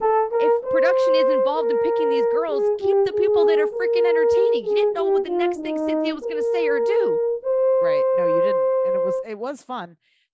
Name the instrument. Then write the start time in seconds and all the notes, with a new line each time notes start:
horn
0.00 A4
0.31 A#4
0.62 C5
1.54 A#4
2.48 G#4
2.80 G4
3.09 G#4
3.72 A#4
4.63 G#4
4.94 G4
5.26 F4
5.55 D#4
6.21 A#4
7.42 C5